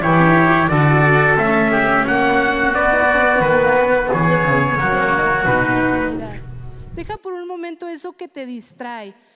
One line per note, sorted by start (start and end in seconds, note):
0.00 0.68 E3
0.00 0.68 E4
0.00 0.70 G4
0.00 0.68 C#5
0.68 1.36 D3
0.68 1.37 F#4
0.68 1.71 A4
0.68 1.36 D5
1.37 2.05 A3
1.37 2.74 C#4
1.37 2.06 E5
1.71 2.05 G4
2.07 2.74 A#3
2.07 4.10 F#4
2.07 2.74 F#5
2.74 3.40 B3
2.74 4.78 B3
2.74 3.41 D5
3.40 4.08 D#3
3.40 4.09 B4
4.10 4.44 E3
4.10 4.79 G#4
4.10 5.46 C#5
4.44 4.78 C#3
4.78 5.45 F#3
4.78 5.46 A#3
4.78 6.15 F#4
5.45 6.13 B2
5.45 6.17 D#4
5.45 6.14 B4